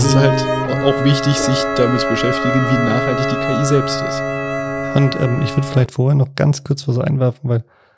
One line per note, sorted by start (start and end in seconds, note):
0.00 0.69 C3
0.00 0.68 D#4
0.00 5.83 G#4
0.00 0.68 D#5
0.68 1.36 C#3
0.68 5.86 C#4
0.68 5.85 E5
1.39 2.71 C#4
2.71 5.86 C#3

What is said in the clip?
ist es halt auch wichtig, sich damit zu beschäftigen, wie nachhaltig die KI selbst ist. Ja, und ähm, ich würde vielleicht vorher noch ganz kurz was einwerfen, weil